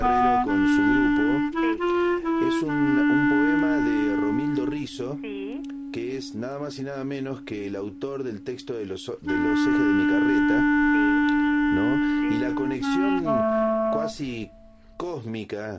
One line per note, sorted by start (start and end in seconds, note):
0.01 0.45 B3
0.45 1.53 D4
1.53 1.75 E4
1.78 2.21 F4
2.21 2.65 E4
2.65 4.85 D4
4.85 9.25 C#4
9.25 12.78 D4
12.78 13.23 C#4
13.24 14.12 A3